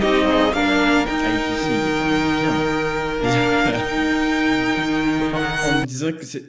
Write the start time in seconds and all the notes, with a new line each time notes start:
0.00 C4 D#4 G4 D#5
0.25 D#4 G#4
0.52 A#3 D4 A#4 F5
1.05 D#4 G5
1.62 D#3
3.19 A#3 D4 F5
3.72 D#4 G5
4.77 D#3
5.35 F#5